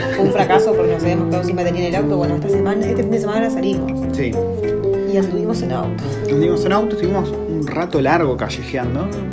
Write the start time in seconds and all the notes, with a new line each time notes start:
0.01 C4
0.26 B3
0.48 A3
0.97 E3
1.42 F3
1.94 D3
2.43 G3
3.34 C4
4.33 A#3
4.55 G#3
4.81 G3
5.27 F3
6.01 C#3
6.20 G#3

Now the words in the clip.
fue un fracaso porque nos habíamos quedado sin batería en el auto? Bueno, esta semana, este fin de semana salimos Sí, y anduvimos en auto. anduvimos en auto, estuvimos un rato largo callejeando.